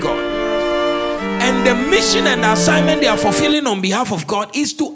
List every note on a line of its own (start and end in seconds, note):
0.00 0.30 A#3
0.00 1.75 D4
0.00 1.18 F4
0.00 1.17 D5
0.32 0.60 A3
0.60 1.18 A#3
1.17 1.78 G3
1.17 1.77 A#4
1.17 2.35 E5
1.75 2.07 A3
1.75 2.34 C#4
1.75 3.26 A4
2.07 2.34 G3
2.34 2.93 F3
2.34 2.65 D4
2.34 3.52 D5
2.67 2.97 C#4
2.94 3.52 A#3
2.94 3.52 D4
3.27 3.52 G4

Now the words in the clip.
God. And the mission and the assignment they are fulfilling on behalf of God is to